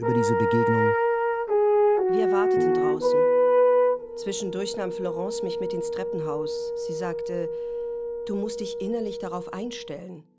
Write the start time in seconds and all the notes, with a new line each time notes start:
0.01 A#4
1.48 G#4
1.98 F#4
3.00 B4
3.99 A#4